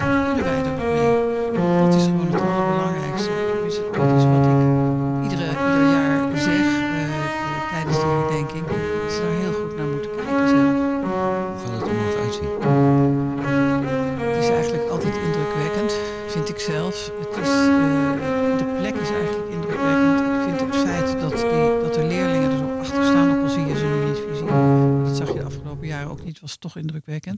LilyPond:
\new Staff \with { instrumentName = "double bass" } { \time 4/4 \tempo 4 = 76 cis'8 c'8 ais4 f4 fis4 | gis4 cis2 cis'4 | d'4 dis'4 dis4 gis4~ | gis4 cis'4 fis4 gis4 |
cis4 cis'8 c'8 ais4 gis4~ | gis2 cis'4 c'4 | gis4 cis'4 c'16 cis'16 c'8 ais4 | c'4 cis'4 gis4 cis4 | }